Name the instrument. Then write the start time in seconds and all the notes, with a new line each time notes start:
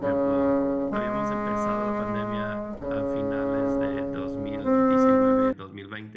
bassoon
0.00 C#3
0.90 G#3
2.80 C#3
4.62 C4